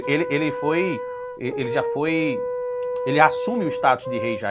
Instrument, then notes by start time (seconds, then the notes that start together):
horn
0.01 B4
1.43 A#4
1.50 G#4
1.60 A#4
2.04 B4
4.01 C5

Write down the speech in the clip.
Ele, ele foi. Ele já foi. Ele assume o status de rei já.